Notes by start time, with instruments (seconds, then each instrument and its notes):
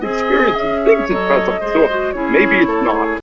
0.00 bassoon C4, clarinet G#4, oboe D#5, flute G#5
0.54 bassoon C#4, flute E5
0.84 oboe C#5
1.08 bassoon F#3, clarinet A4, flute D#5
1.60 bassoon G#3, clarinet G#4, oboe C5
1.89 clarinet F#4
2.12 bassoon C#4, clarinet E4, oboe G#4, flute C#5
2.66 bassoon A3, oboe A4
2.94 oboe G#4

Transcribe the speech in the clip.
the experience. He thinks it's Pesach So Maybe it's not.